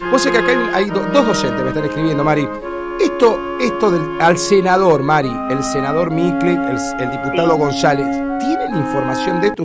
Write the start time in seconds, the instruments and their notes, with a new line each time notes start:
0.00 bassoon F3, clarinet F4, oboe G#4, flute C5
0.84 bassoon G3, clarinet D#4, oboe A#4, flute D#5
1.74 bassoon G#3, oboe G#4, flute C5
2.58 bassoon C#3, clarinet F4, flute C#5
5.20 bassoon G#3, clarinet C4, flute D#5
6.08 bassoon C#4, clarinet C#4, flute F5
6.99 bassoon C#3
7.82 bassoon C#4
8.26 flute F#5
8.67 bassoon C4, clarinet D#4, flute G#5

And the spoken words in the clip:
Vos sé que acá hay, dos docentes me están escribiendo, Mari. Esto, esto del, al senador, Mari, el senador Miklik, el, diputado González, ¿tienen información de esto?